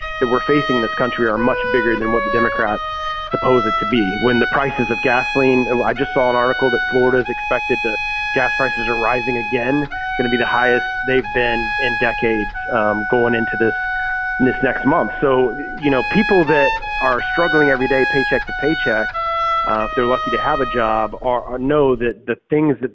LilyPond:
\new Staff \with { instrumentName = "oboe" } { \time 4/4 \tempo 4 = 91 dis''2 b'4 cis''4 | dis''4 e''4 fis''4 gis''4~ | gis''4 fis''2 gis''4~ | gis''2. fis''4~ |
fis''4 gis''2 fis''4~ | fis''1 | gis''4 a''8 gis''8 fis''4 gis''4 | fis''4 e''4 dis''2 | }